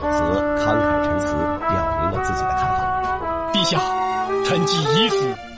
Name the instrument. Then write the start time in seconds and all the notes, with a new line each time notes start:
trombone
0.01 D4
1.60 E4
2.14 F#4
3.21 E4
3.74 F#4
4.28 G4
4.84 A4
5.08 G4